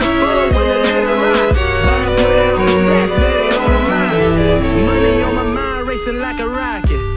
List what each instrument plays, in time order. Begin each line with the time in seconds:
0.00 cello C#4, viola E4, violin C#5 E5
0.28 viola F#4
0.50 cello G#3, viola G#4, violin C5 D#5
1.05 violin B4 E5
1.54 cello A#3, viola F#4, violin C#5 F#5
2.04 cello B3, violin B4 D5
2.56 cello F#3, violin A#4 C#5
3.07 cello B3, violin B4 D5
3.36 cello A3
3.60 cello G#3, viola B3, violin E5
3.87 cello F#3
4.09 cello E3, viola E4, violin A4
4.36 violin G#4 D5
4.61 cello A3, violin A4 C#5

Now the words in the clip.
to fold, when to let it ride. But I put it all on black, bet it all on mine. Money on my mind, racing like a rocket.